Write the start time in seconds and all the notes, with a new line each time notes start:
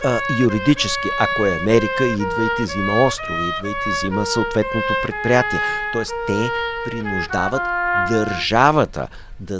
0.00 C#5
0.48 C5
0.75 C#5
1.68 C5
2.19 A#4
2.67 C#5
3.17 D#5
3.63 C#5
4.10 A#4
4.61 C5
5.10 G#4
6.08 A#4
7.04 G#4
7.28 F#4
7.51 F4